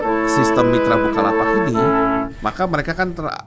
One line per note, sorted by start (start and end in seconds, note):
0.00 0.58 A3
0.00 1.72 E4
0.00 0.56 A4
0.00 0.55 C#5
0.55 1.15 G#3
0.55 1.12 B4
0.55 1.13 B4
1.13 1.71 A3
1.13 1.70 A4
1.13 1.71 C#5
1.71 2.28 A2
1.71 2.29 C#4
1.71 2.29 E4
1.71 2.30 A4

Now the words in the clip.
sistem mitra Bukalapak ini, maka mereka kan ter,